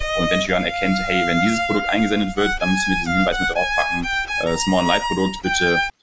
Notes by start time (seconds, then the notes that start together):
0.00 D#5
0.48 F5
2.36 F#5
2.60 G#5
3.06 F5
3.31 F#5
3.55 G#5
4.03 G5
4.28 G#5
4.46 A#5
5.43 G5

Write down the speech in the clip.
Und wenn Julian erkennt, hey, wenn dieses Produkt eingesendet wird, dann müssen wir diesen Hinweis mit draufpacken. Äh, Small Light Produkt bitte